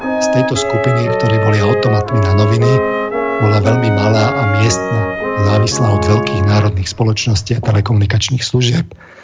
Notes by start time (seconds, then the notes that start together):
0.00 C4 D#4 D#5 G#5
0.52 C#4 G#4 C#5 E5
1.02 F#3 A4 D#5
1.55 G#3 G#4 C5
1.84 F#4
2.05 C#4 E4 G#4 C#5
2.59 G#3 C4 D#5
3.10 A#3 C#4 E5
3.62 C4 D#4 F#5
4.14 C#4 F5
4.66 F#3 A#4 D#5
5.18 G#3 C4 G#4
5.45 F#4
5.68 C#3 G#3 F4 C#5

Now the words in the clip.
z tejto skupiny, ktorí boli automatmi na noviny, bola veľmi malá a miestna, závislá od veľkých národných spoločností a telekomunikačných služieb